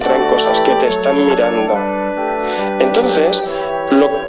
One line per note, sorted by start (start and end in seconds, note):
0.00 0.42 D3
0.00 1.29 A3
0.00 0.43 F#4
0.00 0.85 D5
0.42 0.85 E3
0.42 0.83 G4
0.83 1.71 F#3
0.83 2.12 A4
0.83 1.71 C#5
1.31 3.43 D4
1.71 2.14 G3
1.71 3.44 B4
2.15 2.56 A3
2.15 2.36 G4
2.37 2.59 F#4
2.56 2.99 G3
2.56 4.27 G4
2.99 3.42 F#3
3.43 4.27 E3
3.43 4.27 E4
3.43 4.27 C#5